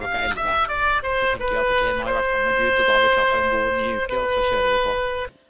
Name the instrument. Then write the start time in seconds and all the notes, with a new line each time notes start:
oboe
0.00 F5
0.35 E5
0.68 D5
1.02 C5
1.39 B4
2.05 C5
4.09 B4